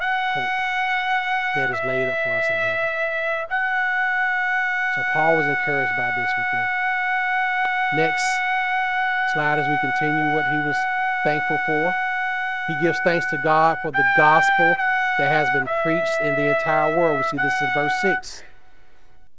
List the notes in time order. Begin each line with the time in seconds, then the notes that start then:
0.00 F#5
1.72 E5
3.49 F#5
13.93 G5
14.77 F#5
15.65 E5
17.36 F#5